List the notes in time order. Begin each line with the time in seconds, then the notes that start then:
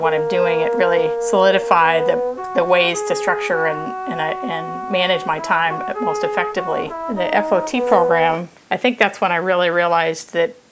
0.00 A#3
1.77 B3
2.36 F#4
2.93 G#4
3.53 F#4
5.35 E4
5.69 F#4
5.94 G#4
6.56 F#4
6.89 E4
7.15 D#4
7.72 B3